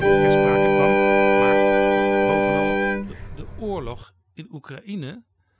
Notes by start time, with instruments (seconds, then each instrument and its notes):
0.00 tuba G3, horn D4, violin B4, trumpet G5